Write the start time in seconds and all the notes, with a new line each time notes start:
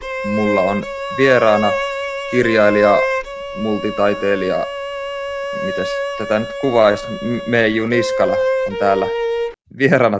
0.01 C5
0.81 C#5
2.42 C5
3.24 C#5
7.90 C5
8.69 A#4